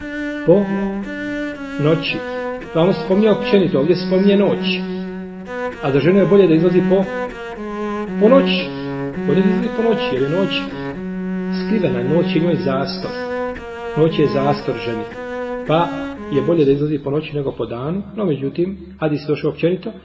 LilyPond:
\new Staff \with { instrumentName = "cello" } { \time 4/4 \tempo 4 = 115 d'4 g4 d'4 cis'4 | b4 ais4 b4 fis4~ | fis2~ fis8 b8 ais8 gis8~ | gis8 fis4 b8 ais8 gis4 fis8~ |
fis8 cis4 fis4 b4 cis'8~ | cis'8 cis8 fis2.~ | fis4 b4 ais4 gis4 | ais4 b4 cis'4 gis4 | }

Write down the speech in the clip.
Po noći. To vam se spominje općenito, ovdje se spominje noć. A za ženu je bolje da izlazi po, po noći. Bolje da izlazi po noći, jer je noć skrivena, noć je njoj zastor. Noć je zastor ženi. Pa je bolje da izlazi po noći nego po danu, no međutim, hadis je došao općenito